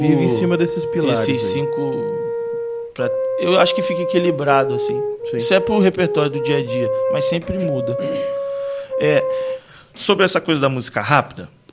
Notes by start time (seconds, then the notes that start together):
0.00 A#4
2.97 C5
4.43 G#4
5.20 A#4
5.95 G#4
6.31 A#4
6.66 C5
7.43 C#5
8.89 C5